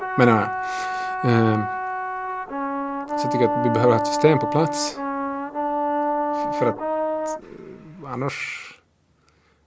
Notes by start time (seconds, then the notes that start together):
0.00 F#4
2.49 C#4
3.07 D4
4.93 C#4
5.53 D4
6.79 D#4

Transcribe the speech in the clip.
Men ja, eh, så jag tycker att vi behöver ha ett system på plats. För att annars,